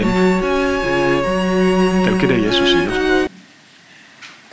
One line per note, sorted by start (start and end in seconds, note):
0.00 0.41 F#3
0.00 0.83 F#4
0.00 3.06 C#5
0.00 0.41 A5
0.41 0.82 C#4
0.41 1.22 G#5
0.83 1.24 C#3
0.83 1.24 F4
1.22 2.44 F#3
1.22 2.46 F#4
1.22 2.45 A#5
2.44 2.85 C#4
2.44 2.87 F4
2.44 2.87 G#5
2.87 3.27 D#4
2.87 3.27 F#4
2.87 3.27 F#5
3.06 3.27 C5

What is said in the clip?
inn'. Det er jo ikke det Jesus sier.